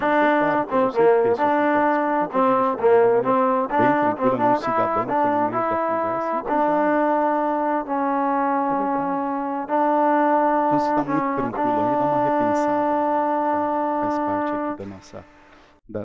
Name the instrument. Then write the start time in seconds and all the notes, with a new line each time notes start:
trombone
0.00 D4
0.69 C4
0.93 A#3
1.37 D4
2.31 C4
2.79 A#3
3.23 C4
3.70 D4
4.16 C4
4.37 D4
4.61 E4
5.09 D4
5.52 E4
6.48 D4
7.85 C#4
9.68 D4
11.05 C#4
11.56 D4